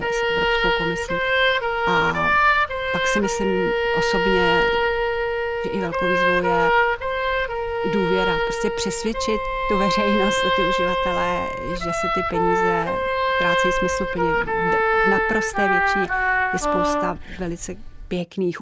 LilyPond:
\new Staff \with { instrumentName = "oboe" } { \time 4/4 \tempo 4 = 112 ais'2 c''4 ais'4 | d''4 c''4 ais'2~ | ais'2. c''4 | ais'4 c''4 ais'2~ |
ais'4 c''2.~ | c''2 e''4 a'4 | c''2~ c''8 ais'8 a'4~ | a'4 g'4 fis'4 d'4 | }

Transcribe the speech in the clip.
s Evropskou komisí. A pak si myslím osobně, že i velkou výzvou je důvěra. Prostě přesvědčit tu veřejnost, ty uživatelé, že se ty peníze utrácejí smysluplně. V naprosté většině je spousta velice pěkných,